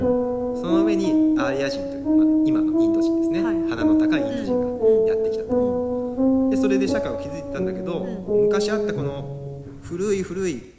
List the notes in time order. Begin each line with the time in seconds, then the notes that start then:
0.00 B3
0.67 E4
1.02 D#4
1.36 C#4
2.04 D#4
2.72 E4
3.80 D#4
4.14 C#4
4.47 B3
4.79 A3
5.49 B3
6.16 C4
6.87 C#4
7.56 F#3
8.27 G#3
8.96 C#3